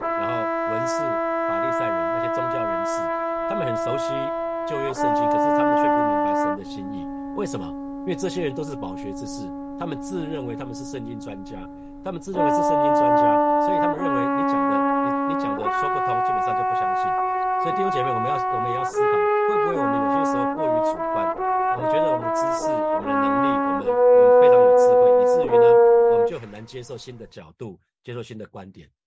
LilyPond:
\new Staff \with { instrumentName = "trombone" } { \time 4/4 \tempo 4 = 73 e'1~ | e'2 d'2 | cis'1~ | cis'2. d'4~ |
d'4 cis'2 fis'4~ | fis'2. gis'4 | cis'4 dis'8 e'8 fis'8 dis'8 e'8 dis'8 | cis'4 b2 ais4 | }